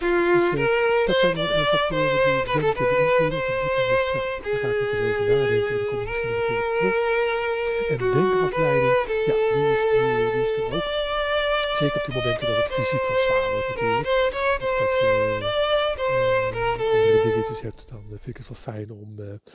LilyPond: \new Staff \with { instrumentName = "violin" } { \time 4/4 \tempo 4 = 109 f'4 ais'4 c''8 d''4 c''8~ | c''8 b'16 a'16 b'4 c''2 | gis'2. ais'4~ | ais'2~ ais'8 fis'4 b'8~ |
b'8 a'2. d''8~ | d''2 dis''8 d''8 c''4~ | c''4 ais'8 c''8 cis''8 c''4. | d''4 c''4 ais'8 a'4. | }